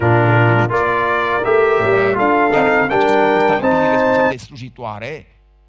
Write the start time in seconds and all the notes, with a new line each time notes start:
0.00 A#2 D4 F4 A#4
0.69 A#3 F4 A#4 D5
1.44 A3 G4 E5
1.83 G3
2.13 D4 F4 A4 F5
2.52 C4 D#4
2.89 G3 D4 A#4 G5
3.60 C4 D#4 C5 A5